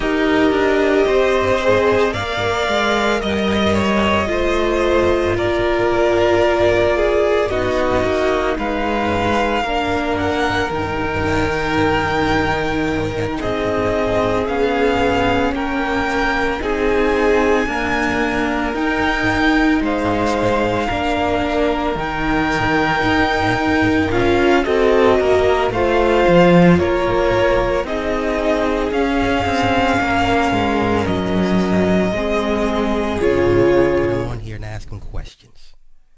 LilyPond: <<
  \new Staff \with { instrumentName = "violin" } { \time 4/4 \tempo 4 = 56 dis''2 f''4 dis''4~ | dis''4 d''2 dis''4 | f''4. fis''8 g''2~ | g''8 dis''4 f''4 g''4 gis''8~ |
gis''4. g''4 f''4.~ | f''8 g''2 f''8 dis''4 | f''4 cis''4 dis''4 f''4~ | f''4 dis''2 cis''4 | }
  \new Staff \with { instrumentName = "violin" } { \time 4/4 ais'4 c''4 d''4 dis''8 cis''8 | c''4 ais'4. gis'8 fis'4 | b'4 ais'2.~ | ais'8 gis'2 ais'4 gis'8~ |
gis'8 ais'2 c''4 ais'8~ | ais'2. a'8 ais'8 | c''4 ais'4 gis'2 | ais'2 gis'2 | }
  \new Staff \with { instrumentName = "viola" } { \time 4/4 g'4. gis'8 ais'2 | f'2. dis'4~ | dis'4 d'4 dis'2~ | dis'4. cis'2 dis'8~ |
dis'8 ais4 dis'2 d'8~ | d'8 dis'2 f'8 fis'4 | f'2 dis'4 cis'4~ | cis'2 c'4 f'4 | }
  \new Staff \with { instrumentName = "cello" } { \time 4/4 dis'8 d'8 c'4 ais8 gis8 g4 | a4 ais2 b8 ais8 | gis4 ais4 dis2~ | dis8 c'4 b4 ais4 c'8~ |
c'8 d'4 dis'4 gis4 ais8~ | ais8 dis4 dis'4 cis'8 c'8 ais8 | a8 f8 ais4 c'4 cis'8 c'8 | ais8 gis8 fis4 gis4 cis4 | }
>>